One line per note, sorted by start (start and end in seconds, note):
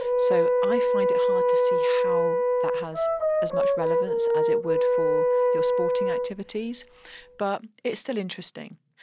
0.00 2.88 B4
2.93 3.20 E5
3.20 3.49 D#5
3.50 3.78 C#5
3.78 4.06 B4
4.06 4.63 A#4
4.63 6.36 B4